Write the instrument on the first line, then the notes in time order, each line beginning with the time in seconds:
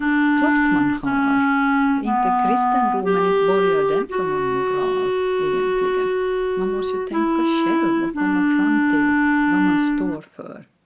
clarinet
0.00 D4
1.03 C#4
2.03 B3
3.03 G4
4.09 F#4
7.10 E4
8.13 D4